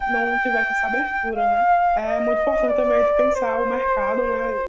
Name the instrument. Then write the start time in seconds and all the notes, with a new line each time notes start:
flute
0.00 G5
1.34 F5
2.03 D#5
2.68 D5
3.35 C5